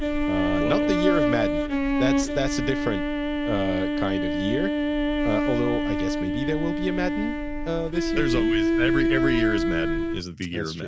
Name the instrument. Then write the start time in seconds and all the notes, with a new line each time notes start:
viola
0.00 D4
1.69 C#4
2.26 D4
7.92 E4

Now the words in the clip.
Uh, not the year of Madden. That's that's a different uh, kind of year. Uh, although I guess maybe there will be a Madden uh, this year. There's too, always every every year is Madden is the year That's of true.